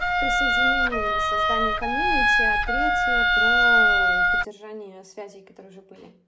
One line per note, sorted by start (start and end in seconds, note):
0.00 0.90 F5
0.91 1.80 D#5
1.81 2.67 G#5
2.67 4.45 F5